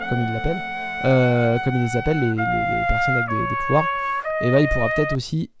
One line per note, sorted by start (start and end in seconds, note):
0.00 2.34 F#5
2.37 3.27 F5
3.27 4.21 C#5
4.23 5.15 D#5